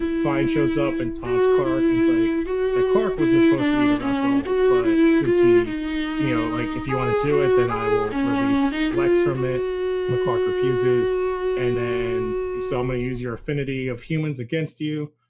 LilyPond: \new Staff \with { instrumentName = "viola" } { \time 4/4 \tempo 4 = 146 e'2. fis'4 | e'2 fis'4.~ fis'16 e'16~ | e'8. d'4 cis'4 fis'4 e'16~ | e'8. f'4 dis'2~ dis'16~ |
dis'8. gis'4 fis'4 gis'4 cis'16~ | cis'4~ cis'16 dis'8 f'4 fis'4~ fis'16~ | fis'1~ | fis'1 | }